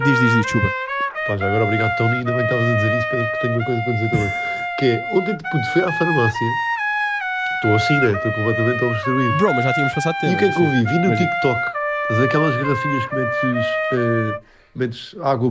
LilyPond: \new Staff \with { instrumentName = "trumpet" } { \time 4/4 \tempo 4 = 133 ais'4 c''4 cis''8 dis''8 f''4~ | f''4 dis''2. | f''1 | fis''4 gis''4 ais''4 gis''4 |
fis''4 f''4 dis''2 | cis''4 f''4 g''2 | f''2 d''2 | c''4 d''4 dis''4 d''4 | }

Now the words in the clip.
Diz, diz, diz, desculpa. Pá, já agora obrigado, Tony. Ainda bem que estavas a dizer isso, Pedro, porque tenho uma coisa para dizer também. que é, ontem, puto, fui à farmácia. Estou assim, né? Estou completamente obstruído. Bro, mas já tínhamos passado tempo. E o que é que eu vi? Vi no Mas- TikTok. Estás a ver aquelas garrafinhas que metes, eh, metes água